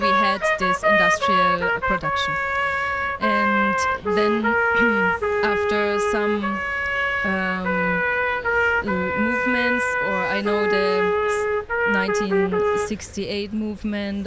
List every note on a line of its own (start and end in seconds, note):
0.00 0.39 C#5
0.41 0.59 D#5
0.59 0.79 C#5
0.82 1.20 D#5
1.20 1.60 C#5
1.61 1.81 A#4
1.81 2.01 C5
2.02 3.20 C#5
3.20 4.01 C5
4.05 4.43 G#4
4.43 5.21 A#4
5.21 6.41 G#4
6.41 7.62 C#5
7.64 8.44 B4
8.44 8.84 A#4
8.86 10.44 B4
10.44 11.65 G#4
11.69 12.07 A#4
12.07 12.27 G#4
12.30 12.50 G4
12.51 12.92 G#4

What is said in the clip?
we had this industrial production and then after some um, movements or i know the 1968 movement